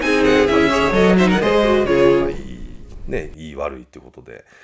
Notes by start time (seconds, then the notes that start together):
0.00 C4 D#4 G#4 G#5
0.24 F#5
0.46 C#4 E4 E5
0.69 G#4 C#5
0.91 F#3 A4 D#5
1.17 D#4 C5 E5
1.28 A#4 F#5
1.41 G#3 G#4 C5 D#5
1.64 F#4
1.85 C#3 F4 G#4 C#5